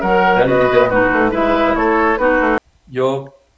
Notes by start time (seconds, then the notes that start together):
0.00 F#3 A#4 F#5
0.43 B3 F#4 B4 D#5
0.89 D#4 F#4 B4
1.12 A3
1.30 G#3 E4 B4 E5
1.75 A3 A4 C#5
2.17 B3 D#4 F#4 B4
2.40 A3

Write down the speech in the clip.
realmente eran muy peligrosas. Yo